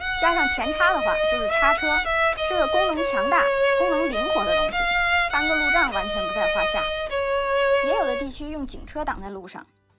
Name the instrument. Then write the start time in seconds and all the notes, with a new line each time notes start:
violin
0.00 F#5
0.62 D#5
1.50 E5
1.78 F#5
2.05 E5
2.37 D#5
2.96 C#5
4.12 D#5
4.72 F5
5.30 F#5
5.91 D#5
7.09 C#5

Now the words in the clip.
加上前叉的话就是叉车，是个功能强大、功能灵活的东西，搬个路障完全不在话下。也有的地区用警车挡在路上，